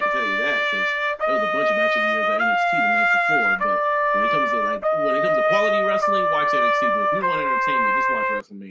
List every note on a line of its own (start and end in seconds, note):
0.00 1.17 D5
1.19 2.38 D#5
2.38 3.58 F5
3.59 4.79 D5
4.82 6.01 D#5
6.01 7.21 D5
7.22 8.41 C5